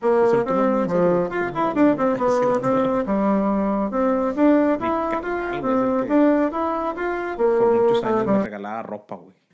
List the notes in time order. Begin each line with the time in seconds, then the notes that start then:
0.02 A#3
0.45 C4
0.87 F3
1.29 F4
1.54 E4
1.75 D4
1.97 C4
2.17 B3
2.61 C4
3.06 G3
3.90 C4
4.35 D4
4.79 E4
5.22 F4
5.62 C4
6.08 D4
6.51 E4
6.95 F4
7.37 A#3
8.03 A3
8.25 G3